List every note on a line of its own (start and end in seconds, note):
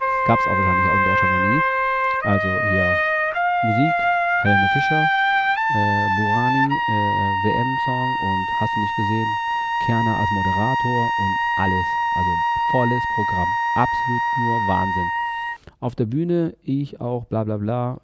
0.00 2.21 C5
2.21 3.32 D#5
3.34 4.45 F5
4.45 5.56 G5
5.56 6.67 A5
6.69 15.57 A#5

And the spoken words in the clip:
Gab es auch wahrscheinlich auch in Deutschland noch nie. Also hier Musik, Helene Fischer, äh, Burani, äh, WM-Song und hast du nicht gesehen, Kerner als Moderator und alles. Also volles Programm. Absolut nur Wahnsinn. Auf der Bühne ich auch bla bla bla.